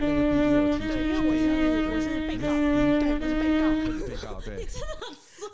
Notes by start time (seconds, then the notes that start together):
0.00 D4
0.80 D#4
2.40 D4
3.20 D#4